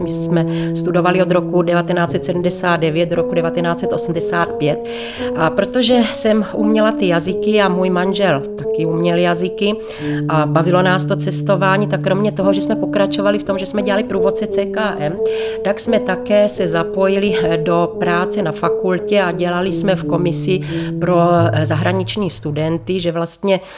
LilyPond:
\new Staff \with { instrumentName = "tuba" } { \time 4/4 \tempo 4 = 87 e2. cis8 fis8~ | fis8 b4 ais8 gis8 ais4 b8~ | b8 cis'4 d'4 gis4.~ | gis8 a2 d4.~ |
d2 d'4. cis'8 | b8 a8 g4 a4 b4 | gis4 a4 gis4 a8 gis8 | fis8 e8 d4 e4 a,4 | }